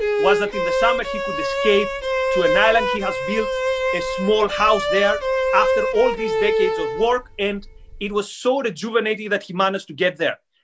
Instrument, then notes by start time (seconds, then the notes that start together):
violin
0.00 G#4
0.52 C5
1.03 C#5
2.01 C5
2.74 B4
2.99 C5
4.48 D5
5.20 C5
5.94 A#4
6.17 A4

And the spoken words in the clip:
was that in the summer he could escape to an island he has built a small house there after all these decades of work. And it was so rejuvenating that he managed to get there.